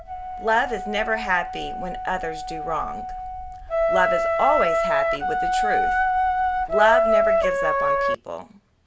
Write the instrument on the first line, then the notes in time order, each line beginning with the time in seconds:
flute
0.00 F#5
3.69 E5
5.19 F#5
6.68 E5
7.42 C#5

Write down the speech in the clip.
Love is never happy when others do wrong. Love is always happy with the truth. Love never gives up on people.